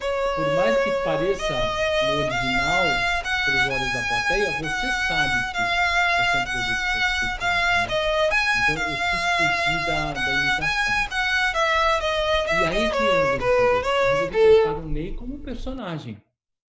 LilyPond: \new Staff \with { instrumentName = "violin" } { \time 4/4 \tempo 4 = 130 cis''2. dis''4~ | dis''4 f''2 fis''4 | gis''2 fis''2 | f''2 fis''2 |
f''4 dis''4 gis''4 f''4~ | f''2 fis''4 gis''4 | fis''4 e''4 dis''4 e''8 dis''8 | cis''4 b'4 cis''4 a'4 | }